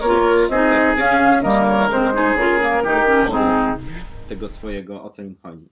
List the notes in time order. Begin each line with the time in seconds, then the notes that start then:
0.00 A#3 F4 A#4 C#5
0.48 C4 D#4 G#4 D#5
0.97 C#4 F5
1.41 G3 A#3 A#4 D#5
1.67 C#5
1.89 G#3 C4 C5
2.13 D#4 G#4
2.33 C#3 F4 A#4
2.60 A#3
2.83 D#3 D#4 G4
3.05 C#4
3.26 G#2 C4 D#4 G#4